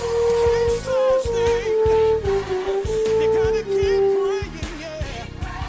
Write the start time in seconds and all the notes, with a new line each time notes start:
0.00 A#4
0.84 C5
1.24 A#4
1.62 A4
2.22 G4
2.46 F#4
2.64 G4
2.85 A4
3.65 G4